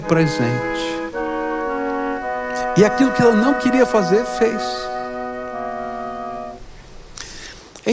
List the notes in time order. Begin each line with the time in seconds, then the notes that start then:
0.00 G#3 D#4 G#4 B4
0.57 E4
1.11 A#3 D#4 F#4 C#5
1.65 C#4
2.20 B3 D#5
4.40 B2
5.49 A#3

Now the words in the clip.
presente. E aquilo que ela não queria fazer, fez. É